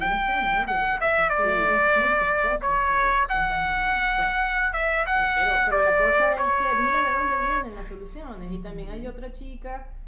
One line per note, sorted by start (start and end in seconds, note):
0.00 0.65 G5
0.67 0.99 F#5
1.00 1.29 E5
1.29 2.60 D5
2.61 3.27 C#5
3.29 4.73 F#5
4.73 5.05 E5
5.06 5.71 F#5
5.71 6.36 D5
6.37 7.67 C#5